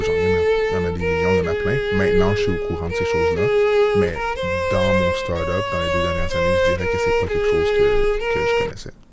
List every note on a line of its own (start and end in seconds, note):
0.00 0.96 A4
0.99 1.43 A#4
1.43 2.88 G#4
2.89 3.36 A#4
3.36 4.08 G#4
4.14 4.35 A#4
4.35 5.32 C5
5.35 6.29 C#5
6.29 6.77 C5
6.78 7.26 A#4
7.28 8.19 G#4
8.19 8.67 A#4